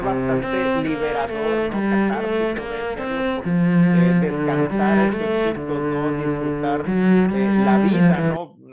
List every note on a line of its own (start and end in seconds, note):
0.00 0.42 C3
0.42 0.85 C4
0.86 1.28 A#3
1.28 1.71 A3
1.73 2.13 G3
2.13 2.56 A3
2.58 2.97 A#3
2.97 3.40 C4
3.44 4.28 F3
4.28 4.69 D3
4.69 5.12 G3
5.12 5.55 A3
5.55 6.84 D3
6.86 7.29 F#3
7.29 7.92 G3
7.92 8.14 F3
8.15 8.36 E3